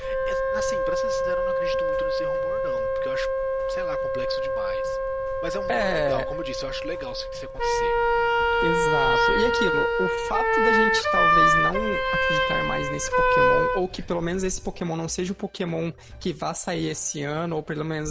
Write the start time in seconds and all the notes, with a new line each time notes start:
0.00 C5
7.59 A#4
10.33 A4
11.03 D5
11.73 C5
13.11 B4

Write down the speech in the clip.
É, assim, pra ser sincero, eu não acredito muito nesse rumor, não, porque eu acho, sei lá, complexo demais. Mas é um é... legal, como eu disse, eu acho legal se isso acontecer. Exato. E aquilo, o fato da gente talvez não acreditar mais nesse Pokémon, ou que pelo menos esse Pokémon não seja o Pokémon que vá sair esse ano, ou pelo menos